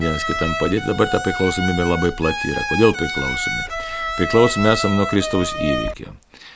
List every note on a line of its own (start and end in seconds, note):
0.00 0.74 E5
0.76 2.21 F#5
2.21 2.93 G#5
2.93 3.67 F#5
3.70 5.18 E5
5.18 5.92 D#5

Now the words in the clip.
vienas kitam padėti, dabar ta priklausomybė labai plati yra. Kodėl priklausomi? Priklausomi esam nuo Kristaus įvykio,